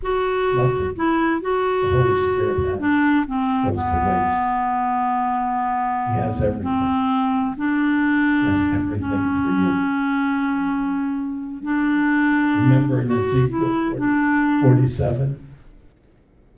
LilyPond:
\new Staff \with { instrumentName = "clarinet" } { \time 4/4 \tempo 4 = 129 fis'2 e'4 fis'4~ | fis'2 d'4 c'4 | b1~ | b2~ b16 c'4.~ c'16~ |
c'16 d'2. cis'8.~ | cis'1~ | cis'4 d'2. | fis'4 e'4 d'2 | }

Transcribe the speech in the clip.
Nothing the Holy Spirit has goes to waste. He has everything. He has everything for you. Amen. Remember in Ezekiel 40, 47?